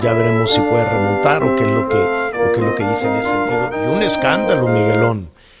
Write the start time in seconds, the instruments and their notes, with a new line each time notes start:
0.00 tuba C#4, trombone E4, horn A4, trumpet E5
0.47 trombone D4, tuba D4, trumpet F5
0.91 tuba B3, horn G4
1.38 trombone C4, tuba C4, trumpet E5
1.86 tuba A3, horn A4, trumpet F5
2.31 tuba A#3, trombone A#3, horn F4, trumpet D5
2.57 trombone C4, trumpet D#5
2.78 trombone D4, horn A#4, trumpet F5
3.00 tuba C4, trombone D#4
3.24 tuba D4, trombone F4
3.49 tuba A#3, trombone D4
3.71 trombone D#4, tuba D#4, trumpet G5
3.97 tuba D4
4.17 tuba C4, horn C5
4.43 tuba A#3
4.65 tuba G#3, trumpet F5